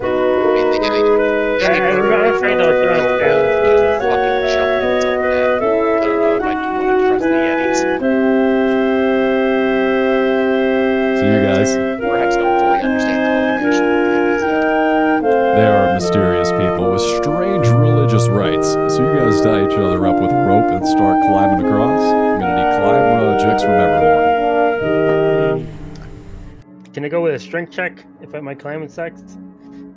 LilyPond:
<<
  \new Staff \with { instrumentName = "flute" } { \time 4/4 \tempo 4 = 75 b'2 cis''4 dis''4 | e''4 fis''8 e''8 dis''4 e''4 | fis''4 gis''4 e''2~ | e''2. f''8 g''8 |
gis''2 g''4 f''4 | dis''4 d''2 dis''4~ | dis''4 f''4 g''4 gis''4 | fis''8 f''8 fis''8 f''4. dis''4 | }
  \new Staff \with { instrumentName = "clarinet" } { \time 4/4 fis'4 gis'8 b'4 ais'8 b'4~ | b'4 cis''4. b'8 a'8 gis'8 | fis'4 b'4 c''2~ | c''2. ais'4 |
c''4 ais'2 c''4 | a'4 ais'2.~ | ais'2. gis'4 | ais'4. b'8 ais'2 | }
  \new Staff \with { instrumentName = "horn" } { \time 4/4 dis'2 fis'2 | gis'4 fis'2 e'4 | fis'4 e'8 fis'8 g'2~ | g'2. f'4 |
dis'4 f'4 dis'4 c'4 | f'2. g'4~ | g'4 f'4 dis'8 d'8 dis'4 | d'4 dis'4. d'8 g'4 | }
  \new Staff \with { instrumentName = "tuba" } { \time 4/4 b8 ais8 gis4 fis4 b4 | ais8 gis8 ais4 b4 cis'4 | dis'4 e'4 c'2~ | c'2. cis'4 |
c'4 d'4 dis'4 a4 | f4 ais4 ais,4 dis4 | dis'4 d'4 dis'4 c'4 | ais8 gis8 g8 gis8 ais4 dis4 | }
>>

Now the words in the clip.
I mean, the Yeti. I- Yeti I'm- murdered I'm afraid they'll for throw us down reason, into the just abyss. fucking jump to its own death. I don't know if I want to trust the Yetis. So you I guys, perhaps don't fully understand the motivations of the Yetis yet. they are mysterious people with strange religious rites. So you guys tie each other up with rope and start climbing across. I'm gonna need climb uh, checks from everyone. Hmm. Can I go with a strength check if I my climbing sucks?